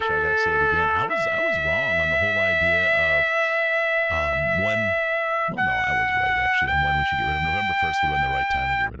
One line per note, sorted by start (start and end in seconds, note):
0.00 1.09 A4
1.09 5.53 E5
5.56 6.67 F#5
6.67 8.89 G5